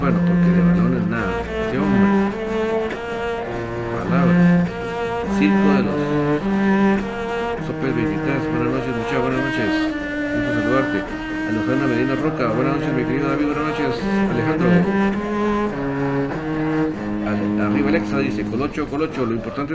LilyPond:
\new Staff \with { instrumentName = "cello" } { \time 4/4 \tempo 4 = 103 f2 ais8 a8 g4 | a4 ais4 ais,4 f4 | ais4 g4 d4 g4 | ais4 dis2 ais4 |
dis'4 d'2 dis'4~ | dis'4 dis2 ais4 | g8 dis8 f8 g8 gis4 cis4 | dis4 gis,2. | }